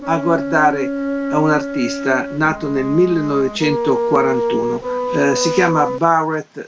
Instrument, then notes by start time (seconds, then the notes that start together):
bassoon
0.00 C#4
2.44 G#3
3.59 A#3
4.81 B3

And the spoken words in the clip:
a guardare a un artista nato nel 1941, eh, si chiama Barrett